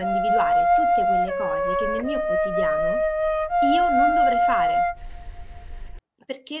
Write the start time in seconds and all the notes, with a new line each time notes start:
0.00 F5
1.27 C#5
2.02 D#5
3.48 F5